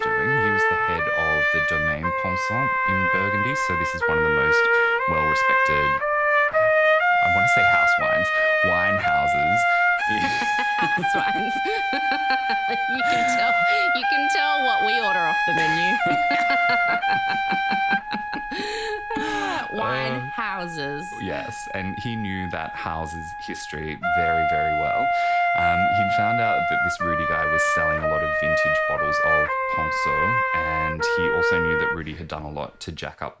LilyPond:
\new Staff \with { instrumentName = "trumpet" } { \time 4/4 \tempo 4 = 60 a'4 d''4 c''2 | ais'4 c''4 d''8 dis''8 f''4 | dis''4 f''4 gis''4 g''4~ | g''4 f''4 g''4 gis''4 |
f''4 g''4 gis''2~ | gis''1 | f''2. d''4 | dis''4 d''8 c''4. ais'4 | }